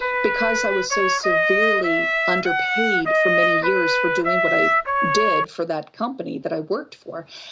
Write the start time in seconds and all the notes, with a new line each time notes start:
0.00 B4
0.89 C#5
1.23 D#5
1.83 E5
2.44 F#5
3.05 D#5
3.62 B4
4.24 E5
4.85 C#5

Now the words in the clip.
because I was so severely underpaid for many years for doing what I did for that company that I worked for.